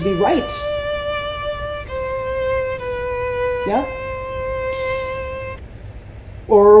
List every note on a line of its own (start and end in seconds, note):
0.00 1.85 D5
1.87 2.78 C5
2.78 3.70 B4
3.73 5.57 C5